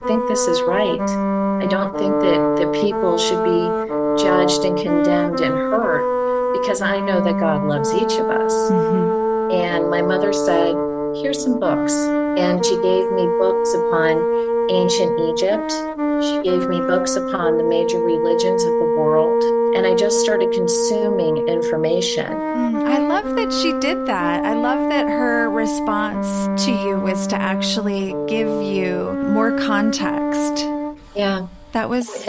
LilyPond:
\new Staff \with { instrumentName = "bassoon" } { \time 4/4 \tempo 4 = 62 b4 g4 d4 a4 | d4 d'8 c'8 b4 g4 | a2 d2 | d'4 ais2. |
dis'8 d'8 c'4 ais2~ | ais2. dis'8 d'8 | c'4 d'2 g4~ | g4 d4 cis'4 d'4 | }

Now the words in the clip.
think this is right. I don't think that that people should be judged and condemned and hurt because I know that God loves each of us. Mm-hmm. And my mother said, Here's some books. And she gave me books upon ancient Egypt. She gave me books upon the major religions of the world. And I just started consuming information. Mm, I love that she did that. I love that her response to you was to actually give you more context yeah. That was.